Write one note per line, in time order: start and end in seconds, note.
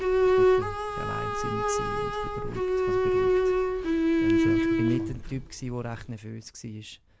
0.00 0.61 F#4
0.61 2.53 G#4
2.55 3.82 F#4
3.84 5.11 E4